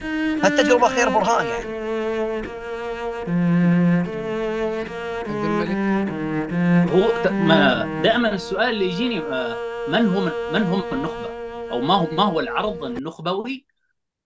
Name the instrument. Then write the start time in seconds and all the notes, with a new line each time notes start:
cello
0.00 D#4
0.38 D4
0.81 C4
1.21 A#3
1.62 A3
2.45 A#3
3.26 F3
4.05 A3
4.86 A#3
5.25 G#3
5.66 G3
6.08 D#3
6.50 F3
6.88 A#3
7.29 G3
7.72 D#3
8.09 A#3